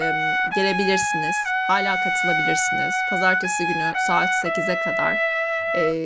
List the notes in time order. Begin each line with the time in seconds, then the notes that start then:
0.00 F#5
0.51 G#5
1.45 F#5
3.43 G#5
3.94 F#5
4.44 E5